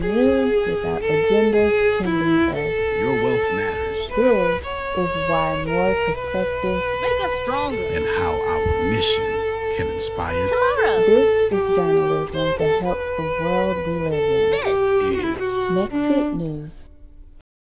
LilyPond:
\new Staff \with { instrumentName = "violin" } { \time 4/4 \tempo 4 = 117 gis'2 a'4 gis'4 | e'4 a'2. | b'4 cis''2 ais'4 | b'2. a'4~ |
a'1 | b'4 a'4. g'4. | c''8 a'8 b'2~ b'8 a'8~ | a'8 g'4 fis'16 e'16 fis'4 d'4 | }